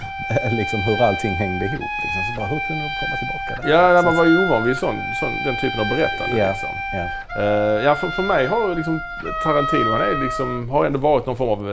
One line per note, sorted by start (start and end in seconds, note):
0.00 1.79 G5
1.79 2.38 G#5
2.38 3.60 G5
3.61 4.81 F5
4.81 7.24 G5
7.28 9.24 F5
9.24 10.60 D#5